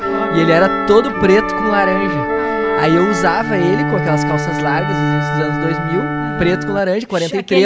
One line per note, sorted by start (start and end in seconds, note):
0.00 1.13 G3
0.00 1.13 C#4
0.00 6.79 A4
0.00 1.12 E5
1.12 2.26 F#3
1.12 2.83 D4
1.12 2.26 D5
2.26 3.39 A3
2.26 3.41 E5
2.83 3.40 C#4
3.39 6.79 D3
3.39 6.79 D4
3.39 6.79 F#5